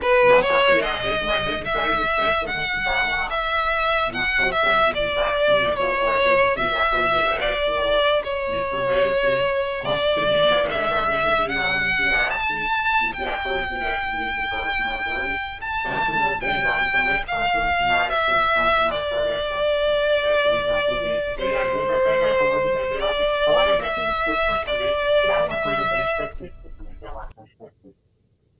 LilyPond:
\new Staff \with { instrumentName = "violin" } { \time 4/4 \tempo 4 = 73 b'8 cis''8 dis''4 e''4 fis''4 | e''4 fis''8 e''8 d''4 cis''4 | e''4 d''4 cis''2 | d''4 e''4 fis''4 a''4 |
g''2. a''4 | g''4 f''4 e''4 d''4~ | d''2 c''2 | d''4 e''4 d''4 e''4 | }